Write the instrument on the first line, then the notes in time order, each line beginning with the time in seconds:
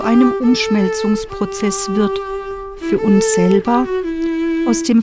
viola
0.00 G4
0.43 A4
1.29 G4
2.81 E4
2.97 A4
3.65 G4
3.84 F#4
4.03 E4